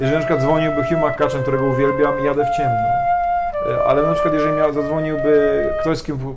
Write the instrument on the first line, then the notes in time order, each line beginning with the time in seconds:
flute
0.00 E5
1.18 C5
2.36 F5
3.52 D5
4.74 D#5